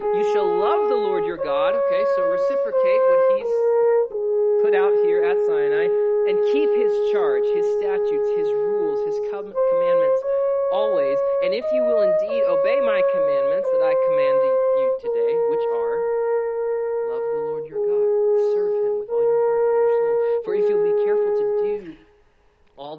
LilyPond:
\new Staff \with { instrumentName = "horn" } { \time 4/4 \tempo 4 = 88 gis'2 cis''2 | c''4 ais'4 gis'2~ | gis'1~ | gis'2 c''4 cis''4~ |
cis''4 dis''4 cis''2 | c''2 ais'2~ | ais'2 gis'2 | ais'2 gis'2 | }